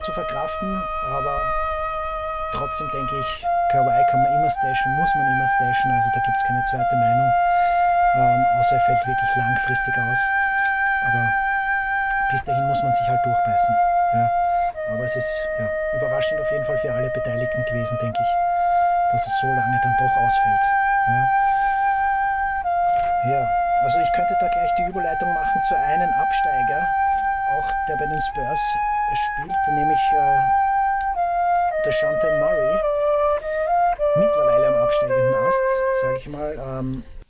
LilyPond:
\new Staff \with { instrumentName = "flute" } { \time 4/4 \tempo 4 = 53 dis''2. f''4 | g''2 f''2 | g''2. f''4~ | f''4 dis''2. |
f''4 g''2. | f''2 g''2~ | g''4 gis''4 g''4. f''8 | dis''4 d''8 dis''16 f''16 d''4 c''4 | }